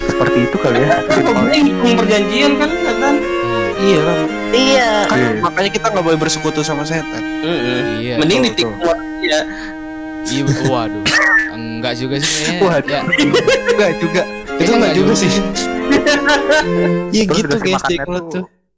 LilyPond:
<<
  \new Staff \with { instrumentName = "violin" } { \time 4/4 \tempo 4 = 112 cis''4 dis''4 f''4 dis''4~ | dis''4 f''4 cis''4 dis''4 | f''2 g''2~ | g''2 gis''4 g''4~ |
g''1~ | g''1~ | g''4 gis''2 f''4 | dis''4 f''8 dis''8 cis''4 c''4 | }
  \new Staff \with { instrumentName = "violin" } { \time 4/4 gis'2. ais'4 | gis'4 c''4. ais'16 gis'16 g'4 | c''4 ais'2.~ | ais'1~ |
ais'1~ | ais'1 | c''2. gis'4 | ais'4 f'4. g'8 a'4 | }
  \new Staff \with { instrumentName = "viola" } { \time 4/4 f'4 dis'4 cis'2 | c'4 f'2 dis'4~ | dis'4 d'4 dis'2~ | dis'2 f'4 dis'4~ |
dis'1~ | dis'1~ | dis'2. cis'4~ | cis'4 c'4 cis'8 dis'8 f'4 | }
  \new Staff \with { instrumentName = "cello" } { \time 4/4 cis'4 c'4 cis'4 fis4 | gis4 a4 ais4 c'8 ais8 | gis4 ais4 dis2~ | dis4 dis'4 d'4 dis'4~ |
dis'1~ | dis'2.~ dis'8 d'8 | c'8 ais8 gis2 cis'4 | g4 a4 ais4 f4 | }
>>